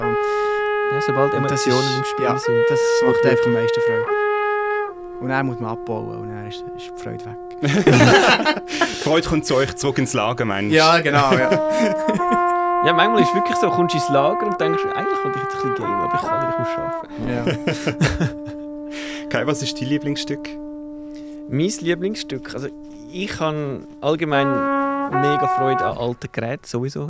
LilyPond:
\new Staff \with { instrumentName = "trombone" } { \time 4/4 \tempo 4 = 74 gis'2. ais'4~ | ais'4 gis'4 f'2~ | f'1~ | f'2 dis'4 f'4~ |
f'2 g'4. f'8 | e'4 d'2.~ | d'1~ | d'2 cis'4 fis'4 | }